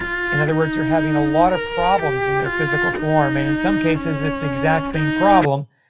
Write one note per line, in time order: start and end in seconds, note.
0.00 0.48 F4
0.49 1.49 D#4
1.49 1.98 A#4
1.98 2.45 G4
2.45 2.94 F4
2.97 3.94 D#4
3.94 4.94 C#4
4.94 5.43 D#4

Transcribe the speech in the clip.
in other words, they're having a lot of problems in their physical form. And in some cases, it's the exact same problem,